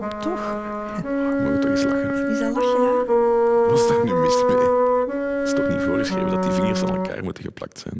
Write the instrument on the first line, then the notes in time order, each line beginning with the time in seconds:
bassoon
0.00 G#3
1.02 C#4
2.54 B3
3.06 A#3
4.06 B3
5.06 C#4
6.09 F#3